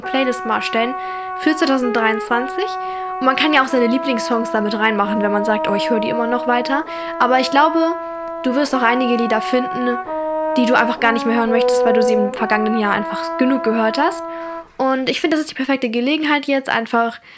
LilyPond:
\new Staff \with { instrumentName = "trombone" } { \time 4/4 \tempo 4 = 131 fis'1 | gis'4 fis'2. | e'2. dis'4~ | dis'2. e'4~ |
e'2. fis'4~ | fis'2 dis'2 | cis'4 b2 fis'4 | e'1 | }